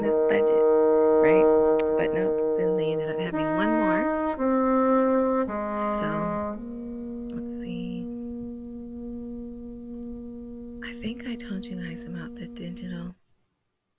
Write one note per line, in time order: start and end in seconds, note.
0.00 3.27 D#3
3.31 4.37 D#4
4.37 5.46 C4
5.46 6.55 G#3
6.55 13.10 A#3